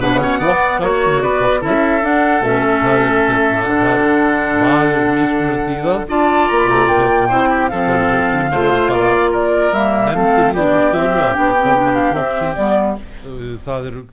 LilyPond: <<
  \new Staff \with { instrumentName = "flute" } { \time 4/4 \tempo 4 = 148 fis''2 cis''4 d''4 | e''4 fis''4 e''2~ | e''4 fis''2.~ | fis''2. a''4 |
ais''16 b''16 ais''8 g''2 f''4~ | f''2. d''4 | e''4 f''4 d''4 e''4 | g''4. f''8 e''4 d''4 | }
  \new Staff \with { instrumentName = "oboe" } { \time 4/4 b'8 cis''8 d''4 cis''4 b'4 | a'1~ | a'1~ | a'2. d''4~ |
d''2 c''8 g'8 a'4~ | a'4 c''4 d''4 ais'4~ | ais'4 a'4 g'2~ | g'1 | }
  \new Staff \with { instrumentName = "clarinet" } { \time 4/4 d'8 cis'8 b4 fis'2 | e'4 d'4 cis'2~ | cis'4 d'2.~ | d'2. f'4~ |
f'2 e'4 c'4~ | c'4 f'2. | ais4 c'4 d'4 c'4 | d'8 c'8 d'4 c'4 b4 | }
  \new Staff \with { instrumentName = "bassoon" } { \time 4/4 b,4 b4 ais4 b4 | cis'4 d'4 a2~ | a4 d2.~ | d2. d'4 |
ais8 a8 ais4 c'4 f4~ | f4 a4 ais2 | g4 a4 b4 c'4 | b2 c'4 g4 | }
>>